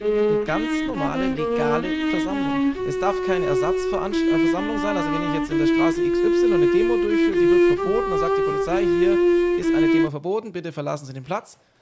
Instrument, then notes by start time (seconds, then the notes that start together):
viola
0.00 G#3
0.47 D#4
0.93 C#4
1.12 C4
1.37 A#3
1.83 D#4
2.28 C#4
2.75 F#4
4.11 E4
4.57 D4
5.51 E4
5.94 F4
7.09 E4
7.32 F4
7.76 G4
8.70 F4
9.62 E4